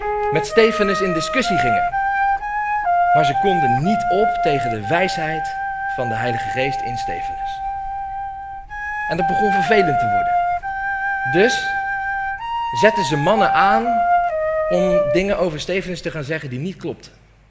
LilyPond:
\new Staff \with { instrumentName = "flute" } { \time 4/4 \tempo 4 = 126 gis'4 dis''2 f''4 | g''4 gis''4 f''4 g''4 | f''2 g''2~ | g''1~ |
g''2~ g''16 gis''4 g''8.~ | g''16 f''2 g''4.~ g''16~ | g''2 ais''4. gis''8 | g''4 f''4 dis''4 d''4 | }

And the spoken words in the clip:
met Stefanus in discussie gingen. Maar ze konden niet op tegen de wijsheid van de Heilige Geest in Stefanus. En dat begon vervelend te worden. Dus zetten ze mannen aan om dingen over Stefanus te gaan zeggen die niet klopten.